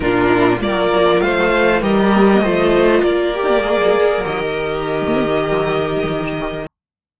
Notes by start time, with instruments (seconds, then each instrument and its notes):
0.00 cello A#2, viola D4, violin F4 A#4
0.59 cello A#3, viola F4, violin A#4 D5
1.20 cello A3, violin C5 F5
1.81 cello G3, viola G4, violin A#4 D#5
2.41 cello A3, viola F4, violin C5
3.01 cello A#3, violin A#4 D5
3.34 viola G4
3.62 viola G#4
4.23 cello D#3, viola G4, violin D#5